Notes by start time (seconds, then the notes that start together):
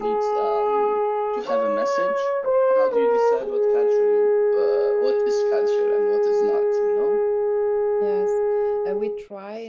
0.00 G#4
1.45 C#5
2.44 C5
2.91 A#4
3.41 G#4